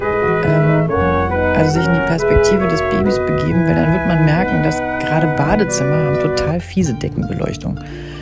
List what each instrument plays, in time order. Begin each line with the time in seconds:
0.00 tuba G#3, horn G#4, trumpet B4, flute D#5
0.22 horn F#4
0.42 horn E4, flute E5
0.66 horn D#4
0.87 tuba A#3, horn C#4, trumpet C#5, flute F#5
1.29 tuba B3, horn D#4, trumpet B4
1.72 tuba F#3, horn C#4, trumpet A#4
2.15 tuba G#3, horn G#4, trumpet B4, flute E5
2.58 tuba A#3, horn F#4, trumpet C#5
3.04 tuba B3, trumpet B4, flute D#5
3.47 tuba E3, horn E4, flute G#5
4.34 tuba B3, horn D#4, flute F#5
5.66 horn F#4, flute D5